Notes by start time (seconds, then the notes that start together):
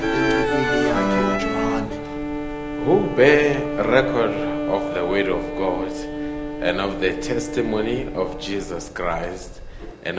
0.00 C#4 E4 A4 G5
0.45 D4 F#5
0.93 G3 B4 E5
1.39 A3 C#4 A4
1.85 D3 D4 F#5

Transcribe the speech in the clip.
encekwini yakhe ujohane who bear record of the word of God and of the testimony of Jesus Christ and